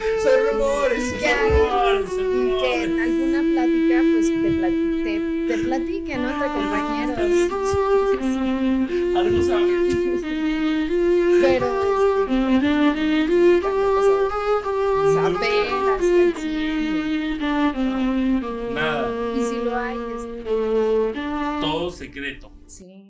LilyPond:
\new Staff \with { instrumentName = "viola" } { \time 4/4 \tempo 4 = 88 a'4 b'4 a'8 g'8 fis'4 | e'1~ | e'4 d'4. f'8 g'4 | c'4 f'2 dis'4 |
f'4 g'4 c'8 d'8 dis'8 f'8 | g'4 gis'8 g'4 gis'8 g'8 f'8 | dis'4. d'8 c'4 ais4~ | ais2 a4 d'4 | }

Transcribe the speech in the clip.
Son rumores. Y- y Son alguien- rumores, son y que rumores. en alguna plática pues te, plati te, te platiquen, ¿no? Entre me compañeros. Algo saben. pero este, pero no, nu- nunca me ha pasado así. Saber así al 100 y no. Nada. no. Y si lo hay, este, Todo secreto. sí.